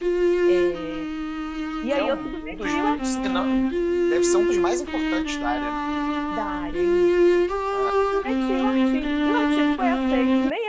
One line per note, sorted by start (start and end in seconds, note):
0.01 0.74 F4
0.74 2.61 D#4
2.63 2.98 D4
2.98 3.71 C4
3.71 4.83 F4
4.87 5.24 D#4
5.25 6.74 D4
6.74 7.48 F4
7.48 8.23 G4
8.24 8.99 C4
9.03 9.78 D4
9.78 10.50 C4